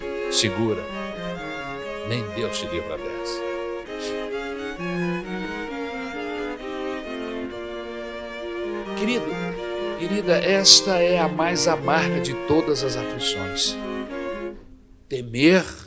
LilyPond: <<
  \new Staff \with { instrumentName = "violin" } { \time 4/4 \tempo 4 = 132 cis''2 dis''4 f''4 | dis''2~ dis''8 cis''4.~ | cis''8 dis''4 f''8 fis''8 gis''4 fis''8~ | fis''8 f''2 dis''4.~ |
dis''8 d''2. dis''8~ | dis''8 f''8 d''4 dis''8 d''8 c''4~ | c''4 ais'4 c''4 cis''4 | dis''4 f''4 dis''4 cis''4 | }
  \new Staff \with { instrumentName = "violin" } { \time 4/4 gis'4 ais'8 cis''4 c''8 cis''4~ | cis''4 c''4. ais'4.~ | ais'8 gis'2 cis''8 b'8 ais'8~ | ais'4. gis'4 g'4 f'8~ |
f'2~ f'8 ais'4.~ | ais'1 | a'4 f'4 a'4 ais'4 | gis'2~ gis'8 fis'8 f'4 | }
  \new Staff \with { instrumentName = "viola" } { \time 4/4 f'2 gis'2~ | gis'2~ gis'8 f'4.~ | f'8 dis'4 cis'8 dis'8 f'4 dis'8~ | dis'8 cis'8 c'8 d'4 dis'4 c'8~ |
c'8 ais2 f'4 g'8~ | g'8 gis'8 f'4 dis'8 f'8 g'4 | f'8 dis'8 d'4 f'2 | dis'4 cis'4 c'4 cis'8 f'8 | }
  \new Staff \with { instrumentName = "cello" } { \time 4/4 cis'8 c'8 ais8 gis8 g8 f8 dis8 cis8 | gis2~ gis8 ais4.~ | ais8 c'4 cis'4 f4 fis8 | gis8 ais4. b8 c'4 a8~ |
a8 ais2~ ais8 gis8 g8 | dis8 f8 ais8 gis8 g8 f8 dis4 | f4 ais,4 f4 ais4 | c'4 cis'4 gis4 ais8 gis8 | }
>>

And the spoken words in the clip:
segura, nem Deus te livra dessa. Querido, querida, esta é a mais amarga de todas as aflições. Temer